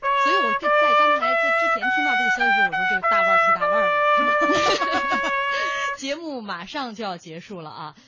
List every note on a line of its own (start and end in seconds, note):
0.02 0.62 C#5
0.62 1.20 D5
1.20 1.80 E5
1.81 2.39 F#5
2.39 2.69 G5
2.71 3.01 F#5
3.02 3.60 E5
3.60 4.78 D5
4.78 5.98 C#5